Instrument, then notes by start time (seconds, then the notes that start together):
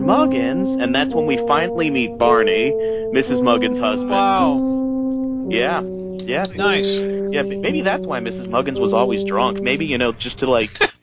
tuba
0.00 C4
1.10 A#3
2.22 A3
3.26 B3
4.38 C4
5.44 F#3
6.58 G3
7.67 F#3
8.74 G3